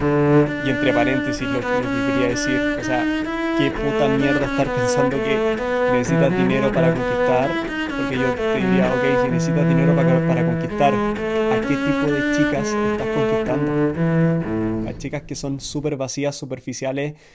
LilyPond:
\new Staff \with { instrumentName = "cello" } { \time 4/4 \tempo 4 = 129 d4 d'2 cis'8 b8 | cis'4 d'4 dis'4 e'4 | a4 d'8 cis'8 b4 a4 | b4 e8 fis8 gis8 e8 b4 |
e'8 dis'8 cis'8 b8 a8 fis8 b4 | e2. gis4 | a4 cis'4 d'4 gis4 | a4 d4 e4 a,4 | }